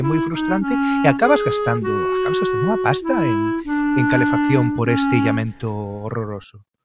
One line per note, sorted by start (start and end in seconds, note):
0.00 0.30 E4
0.31 0.59 D#4
0.59 1.19 C#4
1.19 1.80 G#4
1.81 3.01 F#4
3.01 3.61 E4
3.64 4.82 D4
4.82 5.42 C#4